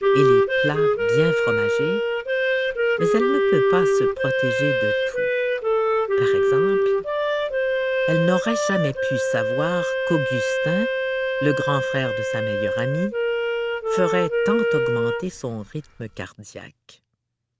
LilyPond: \new Staff \with { instrumentName = "clarinet" } { \time 4/4 \tempo 4 = 126 g'4 c''8 gis'8 ais'2~ | ais'8. c''4 ais'8 gis'8 g'4~ g'16~ | g'8. c''2 b'4 a'16~ | a'8. g'2 d''4 c''16~ |
c''4.~ c''16 d''4 c''4~ c''16~ | c''1~ | c''2.~ c''8 ais'8~ | ais'4 a'4 ais'2 | }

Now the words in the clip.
et les plats bien fromagés, mais elle ne peut pas se protéger de tout. Par exemple, elle n'aurait jamais pu savoir qu'Augustin, le grand frère de sa meilleure amie, ferait tant augmenter son rythme cardiaque.